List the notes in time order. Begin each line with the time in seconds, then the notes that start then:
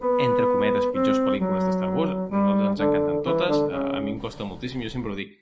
0.00 B3
0.93 C4
1.38 F#3
2.30 G3
2.76 D3
3.25 E3
3.47 D3
3.69 C#3